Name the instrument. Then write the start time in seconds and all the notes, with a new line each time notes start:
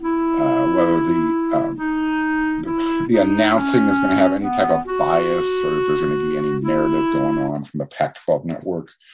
clarinet
0.00 E4
1.75 D#4
2.63 E4
3.10 D#4
3.52 C#4
4.40 B3
4.84 F#4
6.61 E4